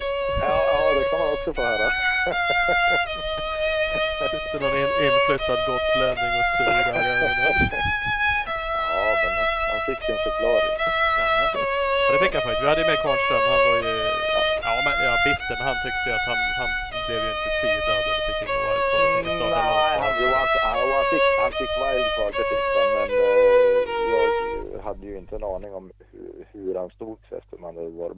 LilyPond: \new Staff \with { instrumentName = "violin" } { \time 4/4 \tempo 4 = 78 cis''2 fis''4 f''4 | dis''2 cis''4 dis''4 | f''4 g''4 gis''4 e''4~ | e''4 dis''4 e''4 cis''4 |
dis''4 cis''4 dis''4 f''4 | fis''2 dis''2 | cis''4 dis''4 e''4 cis''4 | dis''4 cis''4 b'4 ais'4 | }